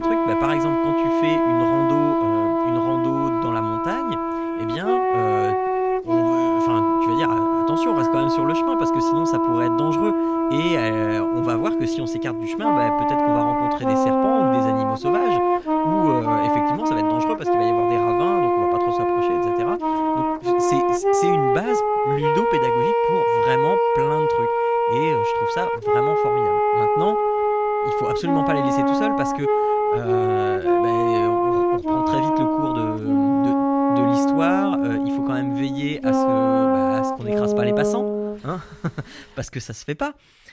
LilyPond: \new Staff \with { instrumentName = "saxophone" } { \time 4/4 \tempo 4 = 50 e'1 | fis'4 e'2.~ | e'2~ e'8 d'4 c'8~ | c'8 f'8 dis'8 d'8 dis'8 f'4.~ |
f'8 dis'8 f'8 g'8 gis'8 ais'4.~ | ais'4. gis'2 cis'8~ | cis'8 gis'8 fis'8 f'4 dis'4 cis'8~ | cis'2 c'4 gis4 | }